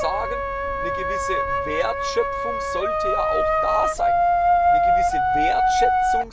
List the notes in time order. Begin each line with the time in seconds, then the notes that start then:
0.00 C#5
2.80 D#5
3.97 F5
5.09 F#5